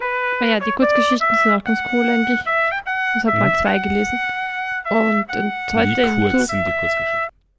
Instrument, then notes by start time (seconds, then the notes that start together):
trumpet
0.00 B4
0.60 C#5
0.81 D5
1.19 E5
1.65 F#5
2.45 E5
2.71 G5
2.85 F#5
3.26 E5
3.65 F#5
4.84 E5
5.28 F#5
6.48 E5